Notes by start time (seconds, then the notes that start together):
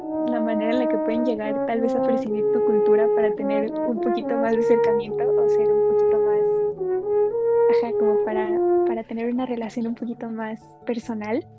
0.00 D#4
1.43 C#4
1.72 C4
2.26 G#4
3.37 C#4
3.66 D#4
3.95 F4
4.20 C#4
4.49 A#4
5.07 G#4
6.76 F#4
7.02 G#4
7.30 A#4
7.86 G#4
8.31 F#4
8.44 F4